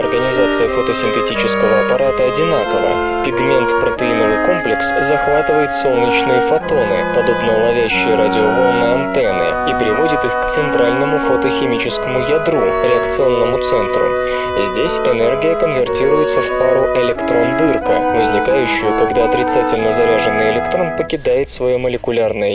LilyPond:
<<
  \new Staff \with { instrumentName = "flute" } { \time 4/4 \tempo 4 = 91 dis''1 | f''4 cis''4 dis''4 f''4~ | f''4 fis''4 gis''2 | fis''4. e''8 dis''2 |
cis''2 e''2 | dis''2. e''4 | cis''4 dis''4 e''4 fis''4 | gis''8 fis''4. e''2 | }
  \new Staff \with { instrumentName = "oboe" } { \time 4/4 ais'4 c''4 cis''4 c''4~ | c''4 ais'4 gis'2~ | gis'4 ais'4 b'2 | ais'2 fis'2~ |
fis'2 b'4 cis''4 | b'1 | cis''4. b'8 gis'4 b'4~ | b'8 cis''8 b'8 a'8 gis'2 | }
  \new Staff \with { instrumentName = "clarinet" } { \time 4/4 g'4. gis'8 ais'4 gis'4 | f'2 dis'4 cis'4~ | cis'2 gis2 | cis'2 b2 |
cis'2 gis'4 fis'4~ | fis'2. gis'4 | fis'2 e'4 dis'4 | e'4 dis'4 b2 | }
  \new Staff \with { instrumentName = "bassoon" } { \time 4/4 dis'8 d'8 c'4 g4 gis4 | a4 ais4 c'4 cis'4~ | cis'4 ais4 f2 | fis2 b,4 b4~ |
b4 ais4 gis4 ais4 | b2~ b8 a8 gis4 | ais4 b4 cis'4 b8 a8 | gis8 a8 b4 e2 | }
>>